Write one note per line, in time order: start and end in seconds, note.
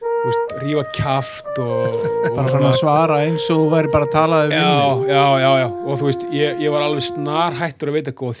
0.01 0.48 A#4
0.48 1.44 D#5
1.44 1.68 D5
1.68 1.90 C5
1.90 2.38 A#4
2.40 2.88 C5
2.90 4.56 A#4
4.56 4.80 G#4
4.82 5.27 G4
5.27 7.67 F4